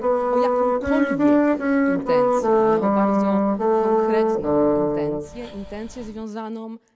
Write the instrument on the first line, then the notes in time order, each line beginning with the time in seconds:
bassoon
0.00 B3
0.80 C#4
1.17 D4
1.58 C#4
2.05 B3
2.41 A3
2.80 G3
3.57 A3
4.42 D3